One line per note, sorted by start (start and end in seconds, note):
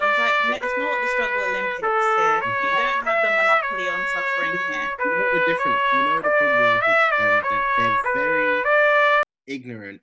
0.00 0.59 D5
0.61 1.82 B4
1.82 2.41 A4
2.41 3.01 C#5
3.05 3.62 E5
3.62 4.98 C#5
4.98 5.58 B4
5.58 6.19 C#5
6.23 6.81 D5
6.81 7.11 E5
7.11 7.41 D5
7.42 8.03 C#5
8.04 8.64 B4
8.64 9.23 D5